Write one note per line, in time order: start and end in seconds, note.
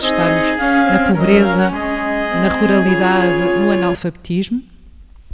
0.00 0.57 C4
0.00 0.58 D#4
0.00 1.13 G#4
0.00 0.57 D#5
0.57 0.84 C#4
0.57 1.15 C#4
0.57 1.14 F5
0.84 1.12 C4
1.13 1.70 F#3
1.13 2.27 C#4
1.13 1.70 A#4
1.13 1.41 D#5
1.41 1.55 F5
1.57 1.71 F#5
1.70 2.83 G#3
1.70 3.95 G#4
1.70 2.84 D#5
2.29 2.85 C4
2.84 3.95 C#3
2.84 3.95 F4
2.84 3.95 C#5